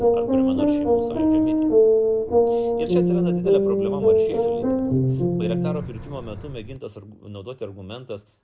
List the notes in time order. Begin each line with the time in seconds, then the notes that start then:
0.00 A#3
0.27 C4
0.58 D4
0.85 A#3
1.15 D#4
1.70 A3
2.30 A#3
2.88 F3
3.44 G3
4.01 A3
4.32 A#3
4.62 C4
4.90 C3
5.19 F3